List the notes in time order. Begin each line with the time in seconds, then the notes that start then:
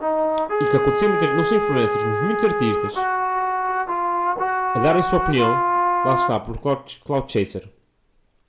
0.00 D#4
0.49 G#4
2.95 F#4
3.87 F4
4.39 F#4
5.37 F4